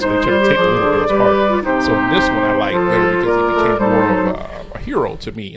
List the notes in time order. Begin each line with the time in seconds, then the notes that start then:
0.00 G#3 D#4 C5
0.25 G3 F4
0.40 G4
0.55 F3 G#4 D5
0.81 D3
1.08 G3 G4 B4
1.49 F4
1.62 C3 D#4 G4 C5
2.69 F3 F4 A4
3.23 A#3 A#4 D5
3.54 A3
3.77 G3 D#4 A4 C5
4.08 F#3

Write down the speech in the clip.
So they tried to take the little girl's heart. So in this one, I liked better because he became more of a, a hero to me.